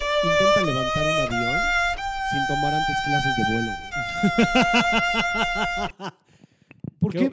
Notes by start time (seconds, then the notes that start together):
0.00 D5
0.63 D#5
1.30 F5
1.97 G5
3.91 F5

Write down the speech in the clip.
intenta levantar un avión sin tomar antes clases de vuelo, güey? ¿Por qué?